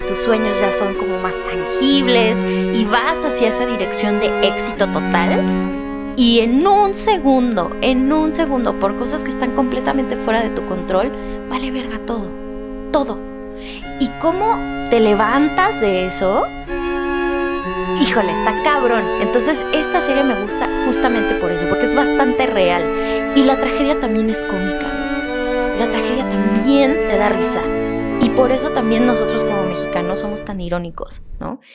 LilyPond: <<
  \new Staff \with { instrumentName = "violin" } { \time 4/4 \tempo 4 = 63 d''4 cis''2 dis''4 | f''4 fis''4 dis''2~ | dis''1~ | dis''2~ dis''8 f''4.~ |
f''4. gis''4 a''4.~ | a''8 g''4 a''8 g''8 fis''4 e''8~ | e''4. fis''2 e''8~ | e''4.~ e''16 d''2~ d''16 | }
  \new Staff \with { instrumentName = "violin" } { \time 4/4 b'4 fis'4 ais'4 b'4~ | b'4 ais'4 gis'2~ | gis'1~ | gis'1~ |
gis'4. cis''4. b'8 cis''8~ | cis''8 d''4 a'2~ a'8~ | a'2~ a'8 b'4. | a'4. g'8 fis'2 | }
  \new Staff \with { instrumentName = "viola" } { \time 4/4 fis'1 | gis'4 cis'4. c'4.~ | c'1~ | c'2~ c'8 cis'4.~ |
cis'4. f'4 fis'4.~ | fis'4. e'4 d'4 cis'8~ | cis'4. d'2~ d'8~ | d'8 b8 cis'4 a2 | }
  \new Staff \with { instrumentName = "cello" } { \time 4/4 b4 ais4 fis4 b4 | gis4 fis4 gis2~ | gis1~ | gis2~ gis8 cis4.~ |
cis4. cis'4 fis8 gis8 a8~ | a8 b4 cis'4 d'4 a8~ | a4. d'8 cis'8 b8 a8 g8 | a4 a,4 d2 | }
>>